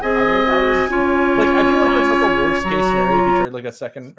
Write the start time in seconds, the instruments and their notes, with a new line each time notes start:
0.00 bassoon C4, clarinet G#4, oboe D#5, flute G#5
0.46 clarinet F#4
0.88 bassoon C#4, clarinet F4, oboe C#5
2.63 bassoon F#3, clarinet F#4, flute A#5
3.07 clarinet F4